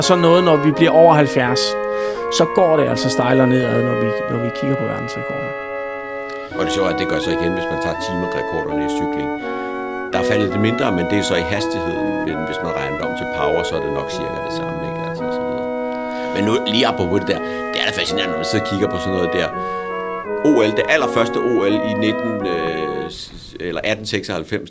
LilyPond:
<<
  \new Staff \with { instrumentName = "trumpet" } { \time 4/4 \tempo 4 = 83 cis''4 dis''2 cis''4 | dis''2 e''2~ | e''4 fis''4 gis''4 a''4 | fis''2 dis''8 e''8 fis''4 |
gis''4 fis''8 e''8 fis''4 gis''4~ | gis''4 fis''2. | dis''4 e''4 dis''4 cis''4 | b'4 cis''4 dis''4 cis''4 | }
  \new Staff \with { instrumentName = "horn" } { \time 4/4 gis'4. ais'8 c''4 ais'4 | gis'8 ais'8 c''4 cis''2~ | cis''4 b'2 a'4~ | a'4 fis'2 b'4~ |
b'4 ais'4 b'2~ | b'1~ | b'4 cis''4 b'4 ais'4 | gis'4 fis'4 b'4. ais'8 | }
  \new Staff \with { instrumentName = "trombone" } { \time 4/4 f'4 dis'4 gis'4 f'4 | dis'4 gis'2.~ | gis'4 fis'4 e'2 | d'4 cis'4 b8 cis'8 dis'4 |
e'8 dis'8 e'4 dis'4 e'4~ | e'4 dis'2. | gis'4 fis'2~ fis'8 e'8 | dis'4 cis'4 dis'8 e'8 fis'4 | }
  \new Staff \with { instrumentName = "tuba" } { \time 4/4 cis'4 c'4 gis4 ais4 | c'4 gis4 cis'2~ | cis'4 dis'4 e'4 cis'4 | d'4 ais4 b2 |
e'8 dis'8 cis'4 b8 a8 gis8 fis8 | e4 b2.~ | b4 ais4 b4 fis4 | gis4 ais4 b4 fis4 | }
>>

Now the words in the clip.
så noget, når vi bliver over 70. Så går det altså stejler nedad, når vi, når vi kigger på verdensrekorder. Og det sjove er, at det gør så igen, hvis man tager timerekorderne i cykling. Der er faldet det mindre, men det er så i hastigheden. Hvis man regner det om til power, så er det nok cirka det samme, ikke? Altså, og så videre. Men nu, lige apropos det der, det er da fascinerende, når man sidder og kigger på sådan noget der. OL, det allerførste OL i 19, øh, eller 1896,